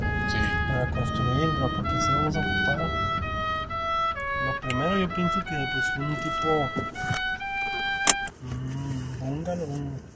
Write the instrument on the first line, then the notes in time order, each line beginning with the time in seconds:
oboe
0.00 G#4
0.93 D#5
1.83 E5
2.33 F#5
2.77 E5
3.21 D#5
3.69 E5
4.14 C#5
4.62 D#5
5.09 E5
5.45 F#5
5.99 E5
6.94 F#5
7.39 G5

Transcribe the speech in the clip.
Sí, para construir, bro, porque si vamos a ocupar. Lo primero yo pienso que pues un tipo un bungalow, un,